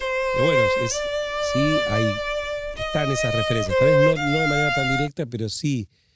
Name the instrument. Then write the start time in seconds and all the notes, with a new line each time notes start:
violin
0.00 C5
0.91 D5
2.76 D#5
3.69 C5
4.15 F5